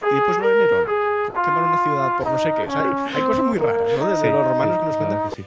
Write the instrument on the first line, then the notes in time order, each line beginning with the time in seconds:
trombone
0.02 G#4
0.41 A#4
0.86 G#4
1.35 F4
2.23 D#4
2.67 C#4
3.11 C4
3.56 A#3
3.99 D#4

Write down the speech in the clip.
Y después lo de Nerón. Quemar una ciudad por no sé qué. Hay cosas muy raras, ¿no? De, los romanos sí, que nos cuentan. verdad que sí.